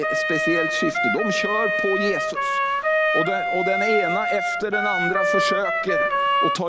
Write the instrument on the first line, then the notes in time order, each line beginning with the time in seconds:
trumpet
0.01 D#5
0.94 F5
1.17 D#5
2.34 C#5
2.82 D#5
3.24 F5
4.71 F#5
5.13 D5
5.63 E5
5.87 D5
6.10 C#5